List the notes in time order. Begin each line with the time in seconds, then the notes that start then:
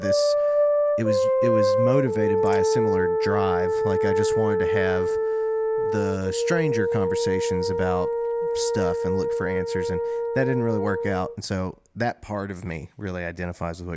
0.00 D5
1.03 C5
2.05 A4
6.22 A#4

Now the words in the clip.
this. It was it was motivated by a similar drive. Like I just wanted to have the stranger conversations about stuff and look for answers and that didn't really work out and so that part of me really identifies with what